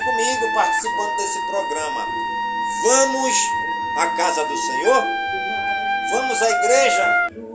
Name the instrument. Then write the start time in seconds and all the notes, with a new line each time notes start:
trumpet
0.00 A5
0.84 A#5
4.84 G5
6.49 F5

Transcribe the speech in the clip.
comigo participando desse programa. Vamos à casa do Senhor? Vamos à igreja?